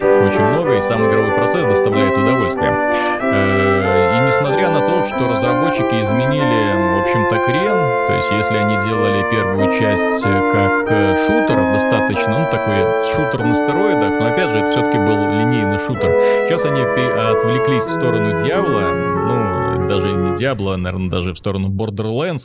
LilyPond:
<<
  \new Staff \with { instrumentName = "trumpet" } { \time 4/4 \tempo 4 = 94 g'4 d''2 e''4 | d''4 e''4 f''4 g''4~ | g''2 a''4. g''8 | f''2 d''4 dis''4 |
f''4 g''4 gis''4 g''4~ | g''4 fis''2.~ | fis''4 e''4 d''4 cis''4 | b'4 cis''4 a'4 gis'4 | }
  \new Staff \with { instrumentName = "horn" } { \time 4/4 d'4 g'2.~ | g'8 f'8 e'8 g'8 c''4 b'4 | c''1~ | c''2 ais'4. a'8 |
ais'2 c''4 cis''4~ | cis''4 a'2.~ | a'4 b'2~ b'8 a'8 | gis'2~ gis'8 fis'4 f'8 | }
  \new Staff \with { instrumentName = "trombone" } { \time 4/4 b8 a8 b8 c'8 d'8 b8 c'4 | d'4 g'4 a'4 d'4 | e'8 f'8 g'8 e'8 f'2~ | f'2. dis'4 |
f'4 dis'2 e'4~ | e'4 d'2.~ | d'4 b4 e'2~ | e'4 cis'2. | }
  \new Staff \with { instrumentName = "tuba" } { \time 4/4 g8 fis8 g8 a8 b8 g8 c'4 | b4 c'4 a4 g4 | c'8 d'8 e'8 c'8 d'8 e'8 f'4 | a2 ais4 c'4 |
d'4 dis'4 c'4 ais4 | a4 d'2.~ | d'4 gis2 a4 | e4 f4 fis4 cis4 | }
>>